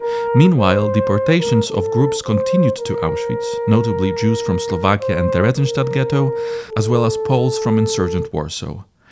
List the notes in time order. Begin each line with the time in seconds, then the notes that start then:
0.00 A#4
0.56 C5
1.38 A#4
1.67 A4
2.23 C5
2.77 A#4
4.99 C5
5.55 A#4
6.68 A4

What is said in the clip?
Meanwhile, deportations of groups continued to Auschwitz, notably Jews from Slovakia and Theresienstadt ghetto, as well as Poles from insurgent Warsaw.